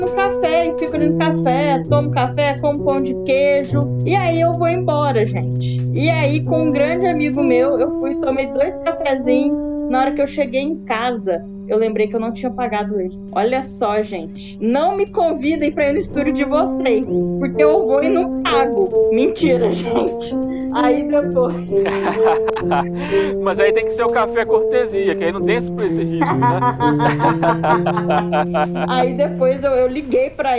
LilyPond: \new Staff \with { instrumentName = "tuba" } { \time 4/4 \tempo 4 = 65 b4 e4 b,4 fis4 | b,2. b4 | e'4 cis'4 d'4 g4~ | g1~ |
g4. c'4 f8 a8 c'8 | ais8 a8 f8 ais8 c'8 d'8 f8 g8 | a8 f8 g8 a8 ais8 a8 g8 f8 | e8 c8 d8 e8 f2 | }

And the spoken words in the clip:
no café e fico ali no café, tomo café, como pão de queijo. E aí eu vou embora, gente. E aí, com um grande amigo meu, eu fui tomei dois cafezinhos. Na hora que eu cheguei em casa, eu lembrei que eu não tinha pagado ele. Olha só, gente. Não me convidem para ir no estúdio de vocês porque eu vou e não pago. Mentira, gente. Aí depois. Mas aí tem que ser o café cortesia, que aí não tem esse, esse risco, né? aí depois eu, eu liguei para